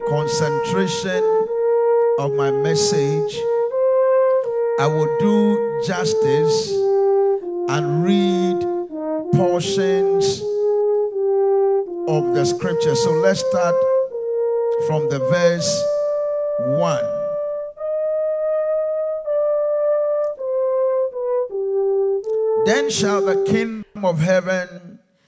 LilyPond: \new Staff \with { instrumentName = "horn" } { \time 4/4 \tempo 4 = 81 ais'4. a'8 ais'4 gis'4~ | gis'8 ais'8 c''4 ais'2 | a'4 g'4 f'2 | dis'8 f'8 g'4 gis'4 g'4 |
f'4 ais'4 c''4 ais'4~ | ais'8 c''8 d''2. | dis''2 d''4. c''8~ | c''8 b'8 g'4 a'4 g'4 | }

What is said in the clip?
concentration of my message, I will do justice and read portions of the scripture. So let's start from the verse 1. Then shall the kingdom of heaven